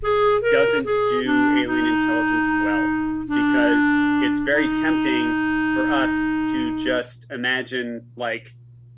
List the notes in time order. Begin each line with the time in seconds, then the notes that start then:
0.02 G#4
0.41 A#4
0.84 G#4
1.23 D4
1.65 D#4
3.27 D4
4.52 D#4